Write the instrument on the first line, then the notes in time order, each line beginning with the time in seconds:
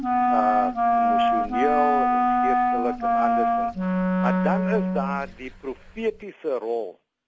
clarinet
0.00 B3
0.73 A#3
1.48 B3
2.98 A#3
3.74 F#3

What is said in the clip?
uh emosioneel en geestelik en andersins. Maar dan is daar die profetiese rol